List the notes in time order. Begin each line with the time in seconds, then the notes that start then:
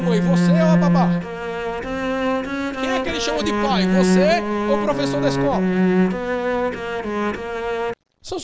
0.00 F3
1.21 A#3
1.83 C4
2.45 C#4
2.74 C4
3.09 A#3
3.39 G#3
3.70 F#3
4.27 G#3
4.90 C#3
5.51 F#3
6.11 B3
6.74 A#3
7.04 G#3
7.35 A#3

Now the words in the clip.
mãe? Você ou a babá? Quem é que ele chama de pai? Você ou o professor da escola? São